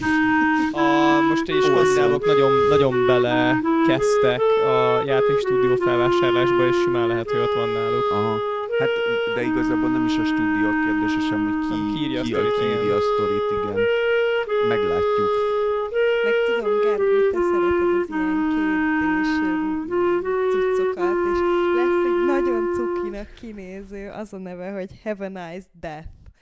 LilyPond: \new Staff \with { instrumentName = "clarinet" } { \time 4/4 \tempo 4 = 83 dis'4 e'4 fis'4 gis'4 | fis'8 dis'8 e'8 gis'8 a'4 gis'8 fis'8 | f'2 gis'2 | ais'4 dis'2.~ |
dis'4 gis'2 ais'4 | gis'2 ais'4 gis'8 g'8 | f'4 dis'2~ dis'8 f'8 | fis'4 f'2. | }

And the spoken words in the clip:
A, most egy skandinávok nagyon, nagyon bele kezdtek a játékstúdió felvásárlásba, és simán lehet, hogy ott van náluk. Aha. Hát, de igazából nem is a stúdió a kérdése sem, hogy ki, Nem, ki írja a ki, sztorit, ki írja igen. a sztorit, igen. Meglátjuk. Meg tudom, Gergő, te szereted az ilyen kétdés cuccokat, és lesz egy nagyon cukinak kinéző, az a neve, hogy Have a Nice Death.